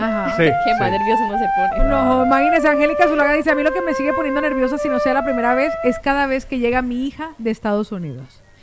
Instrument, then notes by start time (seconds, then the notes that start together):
flute
0.00 E5
0.44 F5
0.76 G5
0.87 A5
1.32 G5
1.71 E5
2.16 F5
2.57 D5
3.46 C5
4.75 D5
5.16 E5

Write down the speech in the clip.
Ajá. Sí, Qué más nervioso uno se pone. No, imagínese, Angélica Zulaga dice, a mí lo que me sigue poniendo nerviosa, si no sea la primera vez, es cada vez que llega mi hija de Estados Unidos.